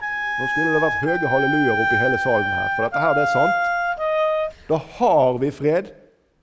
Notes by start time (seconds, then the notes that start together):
0.00 G#5
1.05 G5
2.91 F5
3.97 D#5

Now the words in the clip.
Nå skulle det vært høye hallelujaer oppi hele salen her, for dette her det er sant. Da har vi fred